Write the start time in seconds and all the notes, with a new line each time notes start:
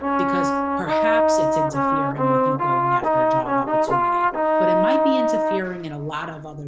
0.00 C#4
0.86 D#4
1.72 C#4
2.17 C4
2.59 F4
3.04 D#4
3.46 C#4
3.66 D#4
3.90 F4
4.34 D#4